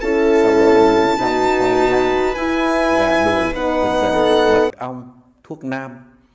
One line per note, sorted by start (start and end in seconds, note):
0.00 1.17 C#4
0.00 1.20 E4
0.00 1.17 A4
0.00 2.35 A5
1.17 2.35 D#4
1.17 2.36 F#4
1.17 4.11 B4
2.35 3.52 E4
2.35 3.54 E4
2.35 3.52 G#5
3.52 4.70 B3
3.52 4.70 D#4
3.52 4.70 F#5
4.12 4.70 A4